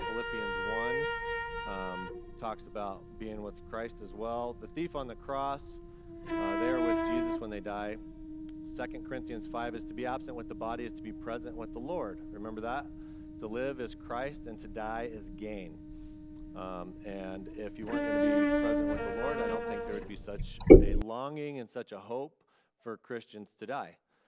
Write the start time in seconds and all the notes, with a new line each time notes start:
0.00 A#4
2.09 F4
6.30 E4
7.34 D#4
17.91 D4
18.95 A#3